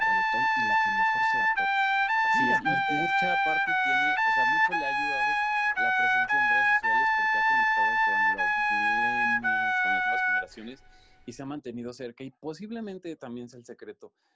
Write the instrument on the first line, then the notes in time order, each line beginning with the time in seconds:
trumpet
0.00 A5
1.56 G5
2.08 A5
2.64 G5
3.67 F#5
4.16 A5
4.71 G#5
5.75 F#5
6.28 G#5
6.82 A5
8.37 G#5
9.42 F#5